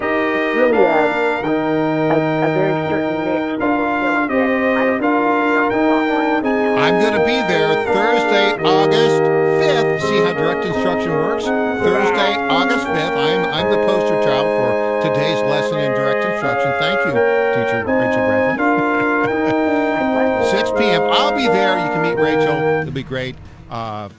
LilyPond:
<<
  \new Staff \with { instrumentName = "trumpet" } { \time 4/4 \tempo 4 = 84 dis''4 f''4 g''2~ | g''4 f''4 dis''4 f''4 | g''4 gis''4 g''4 f''4 | dis''1 |
fis''4 f''4 g''4 gis''4~ | gis''2 dis''4 f''4 | g''4 gis''4 f''4 g''4~ | g''4 f''2 g''4 | }
  \new Staff \with { instrumentName = "horn" } { \time 4/4 ais'1~ | ais'2 c''4 ais'4~ | ais'4 gis'4 ais'4. gis'8 | g'2 gis'2~ |
gis'2 ais'4 c''4~ | c''2. cis''4~ | cis''4 c''4 ais'2 | c''2 ais'2 | }
  \new Staff \with { instrumentName = "trombone" } { \time 4/4 g'4 d'4 dis'2~ | dis'4 f'4 g'4 f'4 | dis'8 d'8 dis'2 d'4 | ais2 c'8 cis'8 dis'8 cis'8 |
dis'8 c'8 cis'2 dis'4~ | dis'2 gis'2 | ais'4 dis'4 f'4 dis'4~ | dis'2 d'4 ais4 | }
  \new Staff \with { instrumentName = "tuba" } { \time 4/4 dis'4 ais4 dis2 | dis'4 d'4 c'4 d'4 | dis'4 c'4 ais8 gis8 ais4 | dis2 gis8 ais8 c'8 ais8 |
c'8 gis8 cis'8 c'8 ais4 gis4~ | gis2. cis'4 | ais4 c'4 d'4 dis'8 d'8 | c'8 ais8 gis4 ais4 dis4 | }
>>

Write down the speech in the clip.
it's really a a, a very certain niche that we're filling that I don't think anybody else is offering right now. I'm going to be there Thursday, August 5th. See how direct instruction works? Look Thursday. August 5th. I am I'm the poster child for today's lesson in direct instruction. Thank you, teacher Rachael Bradley. My pleasure. 6 p.m. I'll be there. You can meet Rachael. It'll be great. Uh,